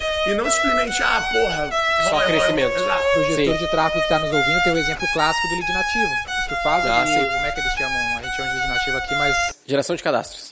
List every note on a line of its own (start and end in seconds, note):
0.00 0.41 D#5
0.44 0.87 E5
0.87 1.71 F#5
1.71 2.13 E5
2.13 2.56 D#5
2.59 3.45 C#5
3.46 4.32 D#5
4.32 4.74 F5
4.74 4.96 F#5
4.99 5.18 G#5
5.18 5.61 A#5
5.61 6.25 G#5
6.27 6.48 F#5
6.48 7.55 F5
7.55 7.76 F#5
7.76 8.19 G#5
8.23 9.07 F#5
9.07 9.50 F5